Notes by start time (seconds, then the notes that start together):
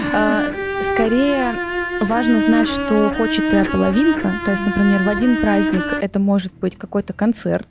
0.00 D4
0.53 G4
1.06 F4
2.13 D#4
2.65 C#4
3.13 D#4
3.67 C#4
3.93 D#4
4.20 F4
5.22 D#4
5.76 D4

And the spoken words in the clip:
А, скорее важно знать, что хочет твоя половинка. То есть, например, в один праздник это может быть какой-то концерт.